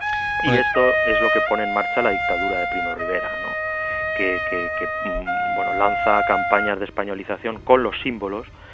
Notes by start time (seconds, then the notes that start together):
0.00 G#5
0.74 D#5
1.46 F5
2.98 D#5
5.25 F5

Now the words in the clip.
Y esto es lo que pone en marcha la dictadura de Primo Rivera, ¿no? Que, mm, bueno, lanza campañas de españolización con los símbolos